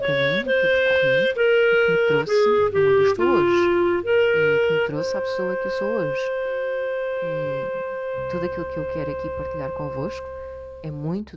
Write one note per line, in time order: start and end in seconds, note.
0.00 0.45 C#5
0.46 1.35 C5
1.36 2.25 A#4
2.26 2.71 G#4
2.72 3.16 G4
3.17 4.03 F4
4.03 4.90 A#4
4.90 11.17 C5